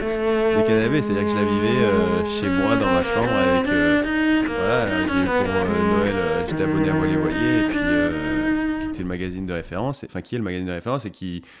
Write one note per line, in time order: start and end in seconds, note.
0.00 0.81 A3
0.82 2.43 G#3
2.43 2.82 C#4
2.82 3.02 C4
3.02 3.22 A#3
3.25 3.65 C4
3.65 4.04 D4
4.04 4.45 D#4
4.46 4.87 A#3
4.88 5.08 D#4
5.08 5.26 C#4
5.26 5.45 B3
5.45 5.66 A#3
5.66 6.07 G#3
6.07 6.48 A#3
6.50 7.31 D#3
7.31 7.71 D#4
7.72 8.11 D4
8.11 8.92 D#4